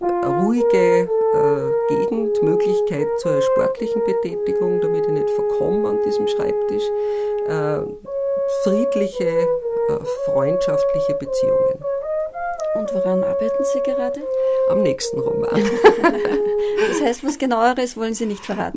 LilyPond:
\new Staff \with { instrumentName = "horn" } { \time 4/4 \tempo 4 = 112 f'4 ais'4 a'4 ais'4 | gis'4. ais'8 c''4 ais'4 | gis'1~ | gis'2. cis''4~ |
cis''4 b'4 ais'8. b'16 cis''4~ | cis''4 c''4 cis''8 dis''8 f''8 dis''8 | cis''2~ cis''8 c''4. | ais'2 gis'2 | }